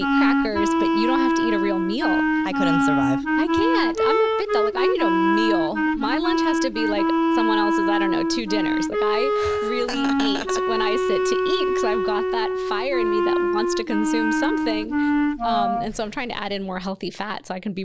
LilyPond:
\new Staff \with { instrumentName = "clarinet" } { \time 4/4 \tempo 4 = 121 cis'4 e'2. | dis'4 cis'4. dis'8 e'4 | a'4 gis'8 fis'8 e'4. dis'8 | cis'16 dis'16 e'4 dis'8 e'2~ |
e'4 dis'4 gis'2 | cis'4 fis'2.~ | fis'2 f'2 | dis'2 d'4 ais4 | }